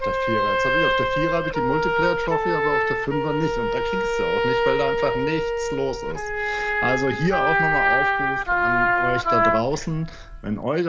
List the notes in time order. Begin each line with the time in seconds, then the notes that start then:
0.00 C5
1.53 A#4
2.29 A4
3.10 A#4
6.14 G#4
7.30 G4
8.45 F4
9.24 E4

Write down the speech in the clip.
der Vierer. Jetzt habe ich auf der Vierer habe ich die Multiplayer Trophy, aber auf der Fünfer nicht. Und da kriegst du auch nicht, weil da einfach nichts los ist. Also hier auch nochmal Aufruf an euch da draußen. Wenn euch